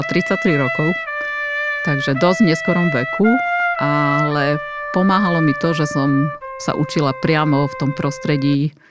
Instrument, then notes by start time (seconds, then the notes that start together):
trumpet
0.00 E5
1.06 D5
2.14 E5
3.23 F5
3.75 E5
4.30 D5
6.40 C5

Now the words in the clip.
33 rokov, takže dosť neskorom veku, ale pomáhalo mi to, že som sa učila priamo v tom prostredí